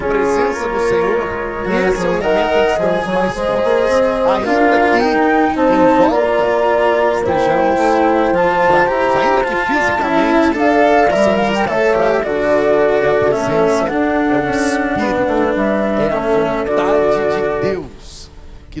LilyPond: <<
  \new Staff \with { instrumentName = "flute" } { \time 4/4 \tempo 4 = 108 cis''1 | fis''4 gis''4 dis''2 | f''4 g''4 a''4 ais''4~ | ais''4 g''2 a''4 |
ais''4 a''2 f''4 | e''8 f''16 g''16 e''4 d''2 | e''4 fis''2. | e''2 d''2 | }
  \new Staff \with { instrumentName = "horn" } { \time 4/4 gis'4 ais'2. | dis''4. cis''8 c''2 | ais'2 c''4 d''4~ | d''4 c''2.~ |
c''4. d''8 e''4 d''4~ | d''4 cis''4 a'2~ | a'2. b'4~ | b'4 a'2. | }
  \new Staff \with { instrumentName = "cello" } { \time 4/4 f'2. fis'8 gis'8 | ais'4 gis'2. | f'4 dis'2 f'4~ | f'4 e'2 f'4 |
g'4 f'4 e'4 a'4 | ais'4 a'8 g'8 fis'2 | cis'4 d'2.~ | d'4 cis'4 fis'2 | }
  \new Staff \with { instrumentName = "bassoon" } { \time 4/4 cis'4 ais4 gis4 fis8 f8 | dis4 f8 fis8 gis8 ais8 c'4 | d'4 dis'4 c'4 ais4~ | ais2 a4 f4 |
e'4 f'4 cis'4 d'4 | g4 a4 d2 | a4 d'4 cis'4 b8 a8 | g4 a4 d2 | }
>>